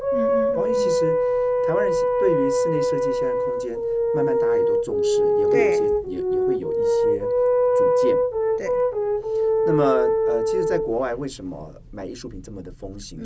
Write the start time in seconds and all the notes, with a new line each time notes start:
0.00 C#5
0.54 B4
3.73 A#4
4.87 G#4
6.03 F#4
6.62 A#4
7.19 B4
8.32 A4
8.64 B4
8.92 G#4
9.22 A4